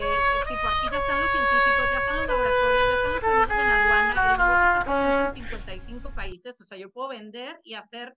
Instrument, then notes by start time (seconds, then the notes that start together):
oboe
0.00 C#5
0.45 D#5
0.91 C#5
2.28 B4
3.22 A4
3.49 G#4
4.15 F#4
4.37 F4
4.86 C#4